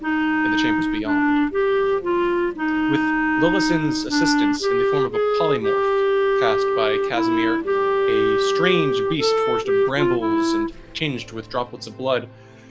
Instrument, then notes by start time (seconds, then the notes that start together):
clarinet
0.00 D#4
1.02 D4
1.51 G4
2.02 F4
2.55 D#4
4.07 D4
4.59 G4
5.10 G#4
5.61 G4
7.12 E4
7.63 G4
9.17 A4
9.64 G4
9.96 F4
10.18 E4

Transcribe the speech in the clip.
in the chambers beyond. With Lillison's assistance in the form of a polymorph cast by Kasimir, a strange beast forged of brambles and tinged with droplets of blood,